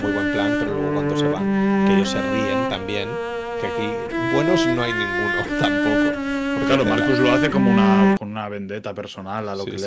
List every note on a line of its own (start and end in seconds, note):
0.00 0.68 D4
0.68 1.36 D3
1.36 2.04 G3
2.04 2.72 C4
2.74 4.10 A#3
4.10 4.76 E4
4.76 5.45 F4
5.48 6.13 D4
6.13 6.82 C#4
6.82 7.50 D4
7.52 8.17 G3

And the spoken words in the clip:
muy buen plan, pero luego cuando se va, que ellos se ríen también que aquí buenos no hay ninguno tampoco. Porque claro, Marcus lo hace como una, con una vendetta personal a lo que le